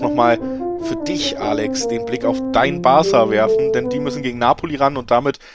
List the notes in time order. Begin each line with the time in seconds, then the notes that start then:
0.00 D4
0.18 E4
0.40 C4
0.59 F4
0.80 E4
0.99 D4
1.21 C#4
1.43 D4
1.62 C4
1.80 A#3
2.21 C4
2.62 F3
3.02 G3
3.44 A3
3.83 B3